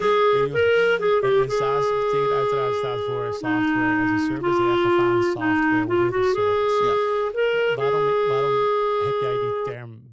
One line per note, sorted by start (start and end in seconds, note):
0.00 0.48 G#4
0.52 0.99 A#4
0.99 1.21 G#4
1.21 1.45 G4
1.47 3.41 G#4
3.41 4.38 D#4
4.40 5.37 F4
5.37 5.85 D#4
5.86 6.10 F4
6.10 6.34 F#4
6.34 7.31 G#4
7.33 7.77 A#4
7.77 9.72 G#4